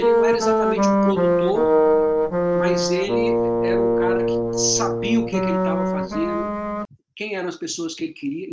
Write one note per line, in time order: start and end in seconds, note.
0.00 0.38 A#3
0.39 0.75 A3
0.75 1.13 G3
1.15 1.53 F3
1.53 2.29 D#3
2.30 3.06 F3
3.06 5.31 A#2
5.31 6.07 F#3
6.10 6.85 G#3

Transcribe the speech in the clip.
Ele não era exatamente um produtor mas ele era um cara que sabia o que, que ele estava fazendo, quem eram as pessoas que ele queria.